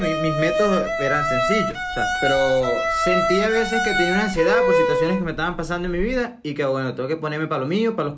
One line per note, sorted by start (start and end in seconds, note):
0.00 0.86 D#5
0.86 1.73 E5
1.74 2.61 F#5
2.62 3.48 E5
3.48 4.35 F#5
4.36 5.23 B4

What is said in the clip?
Mi- mis métodos eran sencillos. O sea, Pero sentía a veces que tenía una ansiedad por situaciones que me estaban pasando en mi vida y que, bueno, tengo que ponerme para lo mío, para las